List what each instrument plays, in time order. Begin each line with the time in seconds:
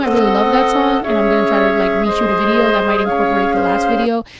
0.00 bassoon C4, clarinet A4, oboe D#5, flute F#5
1.03 bassoon C#4, clarinet G#4, oboe C#5, flute E5
2.04 bassoon G#3, oboe C5, flute D#5
3.05 bassoon C#4, oboe C#5, flute F5
3.55 oboe C5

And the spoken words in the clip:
I really love that song, and I'm gonna try to like reshoot a video that might incorporate the last video.